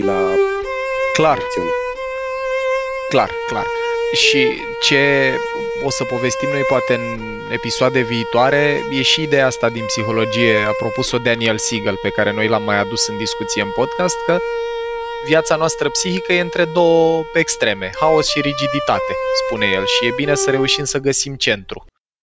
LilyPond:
\new Staff \with { instrumentName = "violin" } { \time 4/4 \tempo 4 = 92 g'4 c''4 b'4 c''4~ | c''4 ais'4. a'8 ais'4~ | ais'4 c''2 ais'4~ | ais'2. c''4~ |
c''4 ais'2.~ | ais'1~ | ais'2.~ ais'8 c''8 | d''4 c''4 b'4 g'4 | }